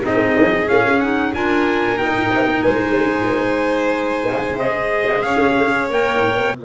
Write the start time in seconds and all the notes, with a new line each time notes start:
0.00 C4 D#4 G#4 D#5
0.66 C#4 F5
1.00 D#4 F#5
1.34 D4 F4 A#4 G#5
1.96 D#4 G5
2.62 G#3 C5 G#5
4.58 G#4 D#5
5.21 C#4 C#5 F5
5.89 A#3 A#4 G5